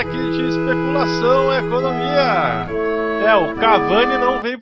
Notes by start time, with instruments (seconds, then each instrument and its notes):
0.00 tuba E3, clarinet E4, violin G#4, oboe B4
1.78 clarinet B3, oboe E5
2.66 tuba A3, clarinet A3, violin E4, oboe C#5
3.54 tuba G#3, clarinet B3, oboe D5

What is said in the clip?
aqui de especulação e economia. É, o Cavani não veio